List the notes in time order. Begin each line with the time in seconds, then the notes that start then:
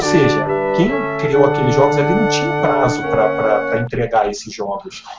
0.00 D3 D4 F#4 D5
0.45 G3 B4 E5
0.86 A3 C#4 A4
1.31 D3 D4 F#5
2.58 D4
3.00 A#3 C#4 C#5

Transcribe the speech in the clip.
seja, quem criou aqueles jogos ali não tinha prazo para entregar esses jogos.